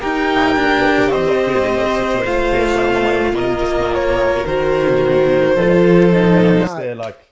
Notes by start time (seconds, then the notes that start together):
0.00 D#4 G4 A#4 G5
0.56 D4
1.10 C4 C5 D#5
2.24 A3 F4 F5
3.33 A#3 A#4 D#5
3.93 C#5
4.46 D#3 F#4 C5
5.55 F3 F4 A4
6.12 D#4